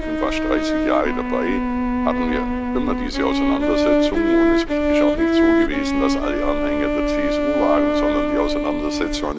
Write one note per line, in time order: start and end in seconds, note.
0.00 1.03 D#4
1.03 3.10 B3
3.14 3.60 C#4
3.60 4.11 D4
4.14 4.66 E4
4.68 5.17 D4
5.17 5.68 E4
5.71 6.21 C#4
6.21 9.31 D4